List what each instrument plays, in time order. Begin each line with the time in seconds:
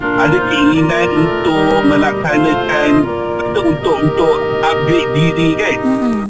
0.00 bassoon A#2, clarinet D4, oboe F4, flute A#4
0.35 clarinet D#4, flute C5
0.73 bassoon A#3, clarinet F4, oboe A#4, flute D5
1.14 bassoon A3
1.49 bassoon G3, clarinet G4, flute D#5
2.26 bassoon A3, clarinet F4, oboe C5, flute F5
2.67 flute D#5
3.02 bassoon A#3, oboe A#4, flute D5
3.79 bassoon D#3, clarinet G4, flute D#5
5.50 bassoon D#4